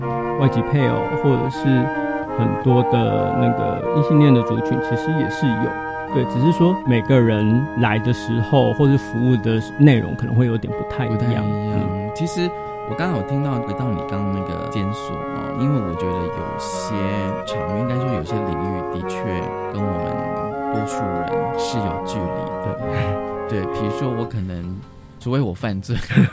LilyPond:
<<
  \new Staff \with { instrumentName = "flute" } { \time 4/4 \tempo 4 = 79 ais'4 f''4 g''4 gis''8 g''8 | f''4 d''4 g''2 | ais''4 gis''2.~ | gis''2 dis''2~ |
dis''4 f''2.~ | f''2 dis''2 | cis''2 dis''4 f''4~ | f''4 dis''4.~ dis''16 cis''4~ cis''16 | }
  \new Staff \with { instrumentName = "saxophone" } { \time 4/4 f'4 ais'2 gis'8 ais'8 | c''4 ais'2.~ | ais'4 c''2.~ | c''1~ |
c''4 cis''2.~ | cis''2. c''4 | gis'4 ais'4 gis'2 | ais'2 gis'2 | }
  \new Staff \with { instrumentName = "saxophone" } { \time 4/4 ais8 c'8 d'4 dis'4. d'8 | c'4 f'4 dis'2~ | dis'1~ | dis'2 gis'2~ |
gis'1~ | gis'4 ais'2 gis'8 fis'8 | f'4 fis'4 c'4 cis'4~ | cis'2 c'4 f'4 | }
  \new Staff \with { instrumentName = "bassoon" } { \time 4/4 ais,4 ais4 dis'8 d'8 c'8 ais8 | a4 ais4 dis4 dis'4 | g4 gis2.~ | gis1~ |
gis4 cis2. | cis'8 c'8 ais8 gis8 fis4 gis4 | cis4 fis8 gis4. cis'8 c'8 | ais8 gis8 fis4 gis4 cis4 | }
>>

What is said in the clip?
外籍配偶或者是很多的那个异性恋的族群，其实也是有。对，只是说每个人来的时候或者服务的内容可能会有点不太一样。一样，其实。我刚刚有听到回到你刚刚那个监所哦，因为我觉得有些场域，应该说有些领域的确跟我们多数人是有距离的。对，比如说我可能，除非我犯罪，